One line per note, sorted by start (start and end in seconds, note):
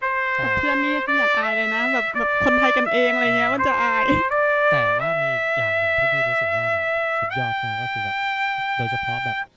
0.01 1.07 C5
1.07 1.42 D5
1.42 2.13 E5
2.14 2.85 D5
2.85 3.56 E5
3.58 4.30 C5
4.30 4.99 D5
4.99 7.30 E5
7.30 9.44 G5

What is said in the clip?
แต่กับเพื่อนนี่อยากอายเลยนะ แบบแบบคนไทยกันเองอะไรเงี้ยอืมมันจะอายแต่ว่ามีอีกอย่างหนึ่งที่พี่รู้สึกว่าแบบสุดยอดมากก็คือแบบโดยเฉพาะแบบ